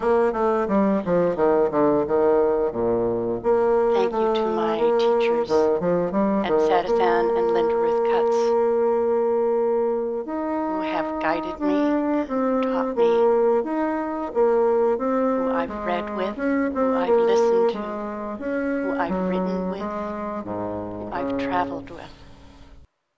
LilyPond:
\new Staff \with { instrumentName = "bassoon" } { \time 4/4 \tempo 4 = 88 ais8 a8 g8 f8 dis8 d8 dis4 | ais,4 ais4 a4 ais4 | dis8 f8 g8 dis8 ais2~ | ais2. dis'4~ |
dis'4 d'4 c'4 ais4 | dis'4 ais4 c'4 gis4 | cis'8 c'8 ais4 gis4 cis'4 | fis4 gis4 gis,4 cis4 | }